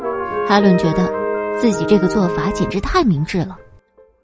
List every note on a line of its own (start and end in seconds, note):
0.00 0.28 A#3
0.00 0.14 E4
0.00 0.29 G4
0.00 0.59 C#5
0.17 0.55 F4
0.30 0.57 G#3
0.30 0.57 G#4
0.55 1.15 G3
0.55 2.77 D#4
0.55 1.40 A#4
0.55 0.83 D#5
0.83 1.11 C#5
1.13 1.70 G#3
1.13 1.68 C5
1.44 1.98 G#4
1.71 2.22 D#3
1.71 2.21 A#4
1.98 2.24 G4
2.21 2.78 G#3
2.21 2.79 G#4
2.21 2.77 C5